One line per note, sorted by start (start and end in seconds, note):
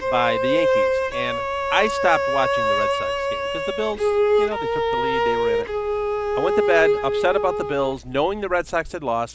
0.00 1.11 C5
1.11 3.94 C#5
3.98 4.51 G#4
4.51 5.64 A#4
5.67 7.93 G#4